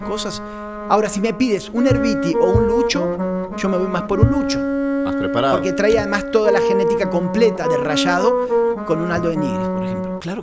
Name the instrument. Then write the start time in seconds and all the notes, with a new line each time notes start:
bassoon
0.00 G#3
1.74 C#4
2.32 A#3
2.93 F3
3.17 F#3
3.50 G#3
4.10 C#4
6.43 A#3
7.00 F#3
7.60 B3
7.85 C#4
8.17 B3
8.48 A#3
8.75 G#3
9.34 F#3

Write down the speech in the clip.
cosas. Ahora, si me pides un Herbiti o un Lucho, yo me voy más por un Lucho. Más preparado. Porque trae además toda la genética completa de rayado con un Aldo de Nigris, por ejemplo. Claro